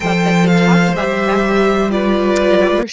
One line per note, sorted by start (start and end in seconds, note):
0.00 0.95 F3
0.00 0.93 A4
0.00 1.91 C5
0.00 0.46 G5
0.46 0.94 F5
0.95 2.83 G3
0.95 1.89 G4
0.95 1.90 E5
1.89 2.83 F4
1.89 2.83 B4
1.89 2.83 D5